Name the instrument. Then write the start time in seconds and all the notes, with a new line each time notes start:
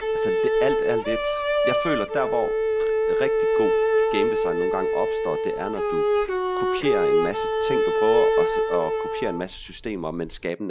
violin
0.00 A4
1.04 D5
2.08 A4
5.76 G#4
6.28 F#4
6.82 G#4
7.32 A4